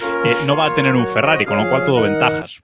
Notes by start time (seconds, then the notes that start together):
0.00 A#3 C#4 F4 A#4
0.46 F4 A#4 C#5
0.94 F#3 F#4
1.21 C5 D#5
1.45 C#4 G#4 C#5 F5
1.58 F3
1.93 D#3 A#4 D#5 F#5